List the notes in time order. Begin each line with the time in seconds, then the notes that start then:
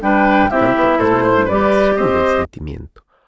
0.00 G3 D4 B4 G5
0.50 C4 E4 G4 E5
0.75 B3
0.98 A3 A4 C5
1.23 C5
1.45 G3 G4 B4 D5
1.96 C4 C5 D#5